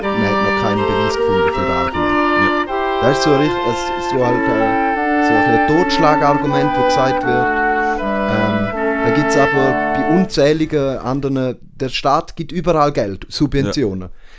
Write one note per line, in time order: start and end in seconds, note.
0.00 0.76 G3
0.00 1.90 G4
0.00 0.76 D5
0.00 2.67 A#5
0.76 1.14 A3
0.76 1.13 C5
1.13 1.53 A#3
1.13 1.51 A#4
1.52 1.91 C4
1.52 1.90 E5
1.91 2.68 D4
1.91 2.67 F4
1.91 2.66 D5
2.66 3.44 E4
2.66 3.43 G4
2.66 4.18 C5
2.66 3.43 G5
3.43 4.19 F4
3.43 4.56 A5
4.19 4.94 C#4
4.19 4.97 E4
4.19 6.44 A4
4.58 4.95 G5
4.94 5.70 D4
4.94 8.74 D4
4.94 5.33 F#5
5.33 5.69 G5
5.69 6.47 C#4
5.69 6.45 A5
6.44 7.22 B3
6.44 7.20 B4
6.44 7.23 G5
7.21 7.97 A3
7.21 7.97 F#4
7.21 7.98 F#5
7.97 8.70 G3
7.97 8.72 B4
7.97 9.50 E5
8.70 9.46 A3
8.70 9.50 C#4
8.70 10.27 A4
9.51 10.28 D3
9.51 10.28 A3
9.51 10.27 F#5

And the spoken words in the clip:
man hat noch keinen Beweis gefunden für das Argument. Ja. Das ist so richtig, so halt äh, so ein, ein Totschlagargument, wo gesagt wird. Ähm, da gibt es aber bei unzähligen anderen, der Staat gibt überall Geld, Subventionen.